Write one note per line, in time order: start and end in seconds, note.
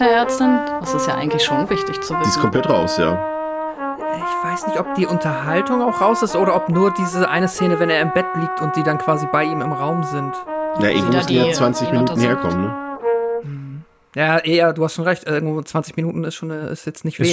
0.01 0.22 A#3
0.24 0.41 C4
0.41 0.83 D4
0.85 1.26 C4
1.26 1.46 A#3
1.46 1.67 D4
1.67 2.09 G4
2.11 2.53 F4
2.56 3.76 D#4
3.76 3.97 C#4
4.00 4.20 D#4
4.20 4.61 F4
4.61 4.82 D#4
4.83 5.02 C#4
5.02 5.44 D#4
5.44 5.86 C#4
5.86 6.28 F4
6.29 6.71 D#4
6.73 7.12 F4
7.12 7.54 F#4
7.57 7.98 G#4
7.98 10.46 F#4
10.46 10.88 D#4
10.91 11.33 C#4
11.34 11.53 B3
11.53 11.73 C#4
11.73 12.15 D#4
12.16 13.00 C#4
13.00 13.42 A#3